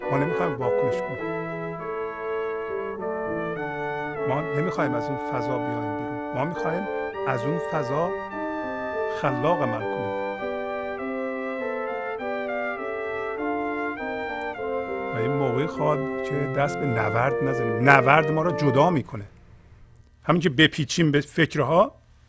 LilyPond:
<<
  \new Staff \with { instrumentName = "trumpet" } { \time 4/4 \tempo 4 = 101 b'4 e''2 cis''4~ | cis''4 d''4 fis''4 e''4 | fis''2. g''4 | ais''2 a''2~ |
a''8 g''2 e''4. | f''8 g''8 f''8 e''4 f''4 g''8~ | g''8 f''2 e''4. | f''4 d''4 dis''4 d''4 | }
  \new Staff \with { instrumentName = "horn" } { \time 4/4 fis'4 b'4 a'8 gis'8 a'4~ | a'1~ | a'2. ais'8 c''8 | d''2 dis''4. d''8 |
c''8 b'4 d''4 c''4.~ | c''8 d''4 a'2 ais'8~ | ais'8 c''8 ais'8 a'4 g'4. | a'4 f'4 ais'4 a'4 | }
  \new Staff \with { instrumentName = "trombone" } { \time 4/4 d'8 cis'8 b4 e'2~ | e'4 a4 d'4 cis'4 | d'1 | g'2.~ g'8 fis'8~ |
fis'8 d'4 g'2 a'8~ | a'8 g'2 f'4 dis'8 | d'8 c'2.~ c'8~ | c'4 ais2 d'4 | }
  \new Staff \with { instrumentName = "tuba" } { \time 4/4 b8 a8 gis8 fis8 e4 a4~ | a8 g8 fis8 e8 d4 a4 | d'2. ais8 a8 | g8 a8 ais8 g8 dis'8 c'8 a8 d'8~ |
d'8 g4 b4 c'4 b8 | a8 b4 cis'4 d'4 c'8 | ais8 a8 g8 a8 ais8 c'4 c8 | f4 ais8 gis8 g4 f4 | }
>>